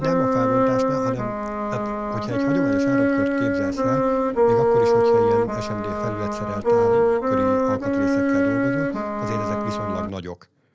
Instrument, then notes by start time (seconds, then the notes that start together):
bassoon
0.00 C4
1.17 G#3
2.29 C#4
3.76 C4
4.35 A#3
5.46 G#3
6.63 A#3
7.20 C4
7.80 C#4
8.93 G#3